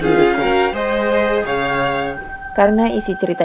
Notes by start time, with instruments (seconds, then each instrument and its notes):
0.00 cello C#4, viola F4, violin G#4 F5
0.37 viola F#4, violin A#4
0.72 cello G#3, viola G#4, violin C5 D#5
1.45 cello C#3, violin C#5 F5